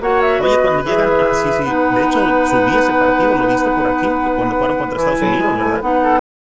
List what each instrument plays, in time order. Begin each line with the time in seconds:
0.00 bassoon A#3, clarinet F#4, oboe C#5, flute F#5
0.21 flute E5
0.40 bassoon B3, oboe B4, flute D#5
0.83 bassoon E3, clarinet G#4, flute E5
1.63 bassoon B3, clarinet D#4, flute F#5
4.95 bassoon E3, clarinet E4, flute G#5
5.20 bassoon F#3
5.38 bassoon G#3
5.59 bassoon A3
5.80 bassoon B3, clarinet D#4, flute F#5
6.02 oboe A4